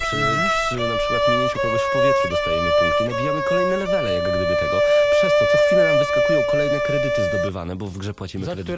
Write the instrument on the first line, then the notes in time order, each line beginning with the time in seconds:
violin
0.00 E5
0.77 D5
1.55 C#5
2.30 D5
3.10 C#5
3.85 D5